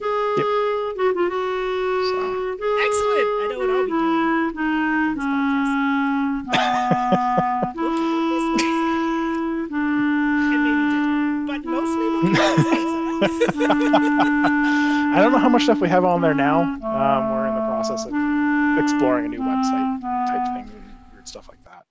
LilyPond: \new Staff \with { instrumentName = "clarinet" } { \time 4/4 \tempo 4 = 93 gis'4. fis'16 f'16 fis'2 | gis'4. fis'8 e'4 dis'4 | cis'2 b2 | e'2. d'4~ |
d'2 e'2~ | e'4 d'2.~ | d'4 cis'4 a2 | d'2 c'4 b4 | }